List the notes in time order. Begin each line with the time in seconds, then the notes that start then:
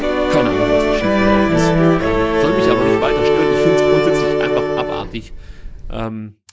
0.00 B3 D4 F#4 D5
0.49 A3
1.01 G3 E4 B4
1.48 E3 A4
1.77 G4
1.99 A3 A4 C#5
2.50 A2 F#4
2.78 G4
3.02 D3 F#4 D5